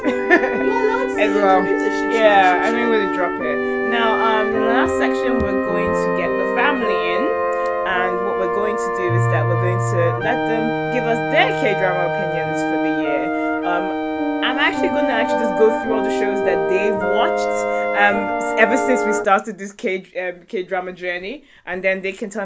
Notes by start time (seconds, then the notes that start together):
0.00 B3 D4 G4 B4
0.56 C4
1.13 D4 A4
2.28 F#4
3.39 B3 G4 D5
4.52 C4 D#5
5.65 F3 A4
6.22 G3 A#4
6.79 A3 F4 C5
7.92 A#3 A#4 D5
9.08 A#2
10.20 D#3 D#4 G5
12.46 D#4
13.04 F5
13.61 G5
14.16 D4
14.71 C4 D4 D5
15.26 B3
15.84 C4 D#4 G4
16.42 A#3
16.96 G#3 C5 F5
18.11 A#3 D4 A#4
18.69 G#4